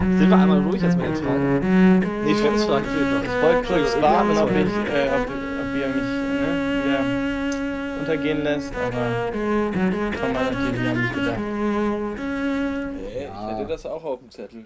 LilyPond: \new Staff \with { instrumentName = "cello" } { \time 4/4 \tempo 4 = 148 fis2 f8 dis8 cis4 | fis4 gis2 cis'4 | b4 ais4 gis4 fis8 gis8 | ais8 b8 cis'2.~ |
cis'1~ | cis'4. b8 ais4 gis4 | fis8 gis8 ais8 c'8 cis'8 dis'8 f'8 cis'8 | gis2 cis'2 | }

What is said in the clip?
Sind wir einmal durch jetzt mit den Fragen? Nee, Finns Frage fehlt noch. Ich wollte kurz warten, ob, ich, äh, ob, ob ihr mich ne, wieder untergehen lässt, aber Tom hat natürlich wieder an mich gedacht. Hä? Ja. Ich hätte das auch auf dem Zettel.